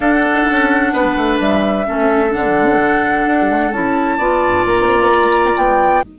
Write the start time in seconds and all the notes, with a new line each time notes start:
0.00 D4 A4 F#5
0.50 C#4
0.92 B3 B4
1.16 A3
1.39 G3 E5
1.86 A3 C#4 A4
2.29 D3 D4 F#5
3.26 D4
3.71 C#4 E4 A5
4.17 B3 F4 D5
4.65 A#3 A#5
5.56 B3 G5